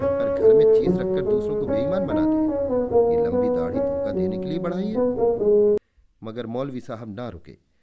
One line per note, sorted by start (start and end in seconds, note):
0.00 0.40 C#4
0.40 0.82 A3
0.85 1.25 F#3
1.25 1.66 G#3
1.67 2.08 C#4
2.09 2.48 D#4
2.48 2.68 C#4
2.68 2.89 B3
2.91 3.31 A#3
3.31 3.72 B3
3.73 4.13 C#4
4.13 4.94 F#3
4.94 5.15 B3
5.17 5.38 A#3
5.39 5.78 G#3